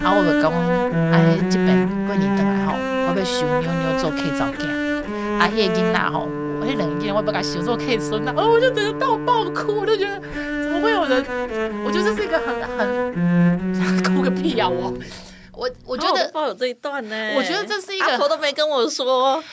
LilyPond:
\new Staff \with { instrumentName = "cello" } { \time 4/4 \tempo 4 = 128 d'4 b4 e4 fis4 | g4.~ g16 c'4 b4 c'16~ | c'8. cis'4 d'4 gis4 a16~ | a8. d2.~ d16~ |
d1~ | d2 d'4. cis'8 | b8 a8 gis4 ais4 b4 | f4 fis2 b,4 | }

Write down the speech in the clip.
然后我讲：“哎，这边过年回来吼，我要收妞妞做客早囝。啊，那个囡仔吼，我那两个囡仔我不敢收做客孙呐。哦，我就整个到爆哭，我就觉得怎么会有人？我觉得这是一个很很，我想哭个屁啊我。”我我觉得有这一段呢，我觉得这是一个，阿婆都没跟我说。